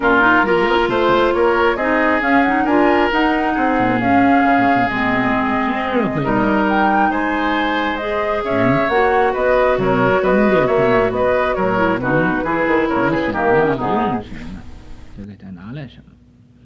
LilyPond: <<
  \new Staff \with { instrumentName = "flute" } { \time 4/4 \tempo 4 = 135 ais'2 c''4 cis''4 | dis''4 f''8 fis''8 gis''4 fis''4~ | fis''4 f''2 dis''4~ | dis''2. g''4 |
gis''2 dis''4 e''4 | fis''4 dis''4 cis''4 dis''4 | e''4 dis''4 cis''4 b'4~ | b'4 cis''8 b'8 ais'4 gis'4 | }
  \new Staff \with { instrumentName = "oboe" } { \time 4/4 f'4 ais'4 c''4 ais'4 | gis'2 ais'2 | gis'1~ | gis'2 ais'2 |
c''2. cis''4~ | cis''4 b'4 ais'4 b'4 | cis''4 b'4 ais'4 fis'4 | gis'4 ais'8 gis'8 g'4 dis'4 | }
  \new Staff \with { instrumentName = "clarinet" } { \time 4/4 cis'8 dis'8 f'2. | dis'4 cis'8 dis'8 f'4 dis'4~ | dis'4 cis'2 c'4~ | c'2 dis'2~ |
dis'2 gis'2 | fis'1~ | fis'2~ fis'8 e'8 dis'4 | e'2 ais8 b16 cis'16 b4 | }
  \new Staff \with { instrumentName = "bassoon" } { \time 4/4 ais,4 ais4 a4 ais4 | c'4 cis'4 d'4 dis'4 | c'4 cis'4 cis4 gis4~ | gis2 g2 |
gis2. cis'4 | ais4 b4 fis4 b4 | ais4 b4 fis4 b,4 | e8 dis8 cis4 dis4 gis,4 | }
>>